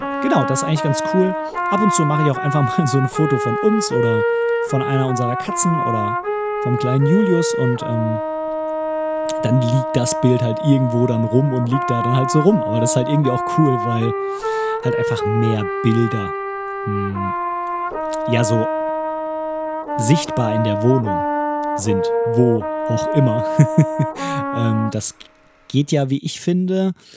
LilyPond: \new Staff \with { instrumentName = "trombone" } { \time 4/4 \tempo 4 = 77 cis'4 dis'4 f'4 fis'4 | gis'4 ais'4 gis'8 fis'8 f'4 | gis'4 ais'4 dis'2~ | dis'2. f'4 |
dis'4 f'4 g'8 a'8 ais'8 gis'8 | g'2 f'4 dis'4~ | dis'4. d'8 dis'4 d'4 | ais4 dis'2 cis'4 | }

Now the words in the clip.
genau, das ist eigentlich ganz cool. Ab und zu mache ich auch einfach mal so ein Foto von uns oder von einer unserer Katzen oder vom kleinen Julius und ähm, dann liegt das Bild halt irgendwo dann rum und liegt da dann halt so rum. Aber das ist halt irgendwie auch cool, weil halt einfach mehr Bilder mh, hm, ja so sichtbar in der Wohnung sind, wo auch immer. ähm, das geht ja, wie ich finde,